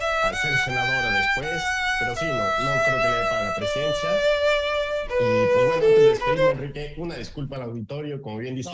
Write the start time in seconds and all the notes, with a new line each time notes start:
0.00 E5
0.32 F#5
0.69 G5
1.42 F#5
2.15 E5
3.61 D5
5.09 B4
5.80 A4
6.20 B4
6.36 C5